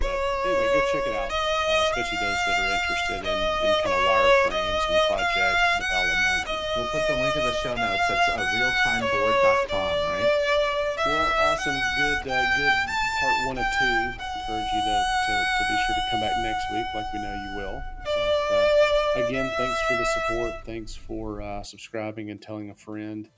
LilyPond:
\new Staff \with { instrumentName = "violin" } { \time 4/4 \tempo 4 = 93 cis''2 dis''4 f''4~ | f''4 dis''4 cis''4 dis''4 | f''4 fis''4 dis''2 | f''4 fis''4 cis''4 d''4~ |
d''4 e''4 fis''4 g''4 | a''4 g''4 fis''2~ | fis''1 | d''2 e''2 | }